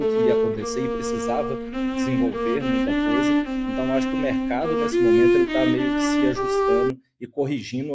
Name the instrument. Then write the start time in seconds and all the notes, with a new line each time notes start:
viola
0.00 A3
0.61 A#3
1.73 C4
2.33 A#3
2.60 C4
2.87 D4
3.44 C4
4.63 A#3
4.91 F4
5.47 D#4
5.77 D4
6.35 G4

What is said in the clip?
o que ia acontecer e precisava desenvolver muita coisa. Então, acho que o mercado, nesse momento, ele está meio que se ajustando e corrigindo